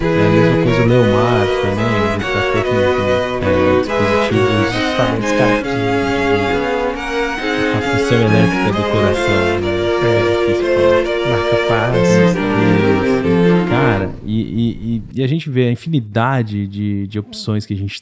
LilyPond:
<<
  \new Staff \with { instrumentName = "violin" } { \time 4/4 \tempo 4 = 136 b'4. cis''8 dis''2 | e''4 fis''8. e''16 dis''4.~ dis''16 b'16~ | b'8. e''4 fis''2 gis''16~ | gis''8. f''2. fis''16~ |
fis''4.~ fis''16 f''8 fis''8 gis''4 dis''16~ | dis''8. f''4 d''2~ d''16 | c''4 d''2 c''4 | ais'2 a'4 ais'4 | }
  \new Staff \with { instrumentName = "violin" } { \time 4/4 gis'4. ais'8 b'2~ | b'4 cis''4 b'4.~ b'16 fis'16~ | fis'8. b'4 cis''4 dis''4 c''16~ | c''8. gis'2. ais'16~ |
ais'8. gis'2~ gis'8 ais'8 c''16~ | c''4.~ c''16 ais'2~ ais'16 | c''4 ais'2 a'4 | g'2~ g'8 f'4. | }
  \new Staff \with { instrumentName = "viola" } { \time 4/4 e'2 fis'2 | gis'4 fis'2~ fis'8. dis'16~ | dis'8. gis'4 fis'8 e'8 dis'8 cis'8 dis'16~ | dis'8. cis'2.~ cis'16~ |
cis'8. dis'4 cis'2 gis'16~ | gis'16 fis'8 f'2.~ f'16~ | f'2.~ f'8 dis'8 | d'4 c'4. d'16 dis'16 d'4 | }
  \new Staff \with { instrumentName = "cello" } { \time 4/4 e2 b4 ais4 | gis4 ais4 b8. b,4~ b,16~ | b,8. gis4 ais4 c'4 gis16~ | gis8. cis'2 b4 ais16~ |
ais8. c'4 cis'4 f8 fis8 gis16~ | gis8. a4 ais2~ ais16 | a4 ais2 f4 | g8 f8 dis8 c8 f4 ais,4 | }
>>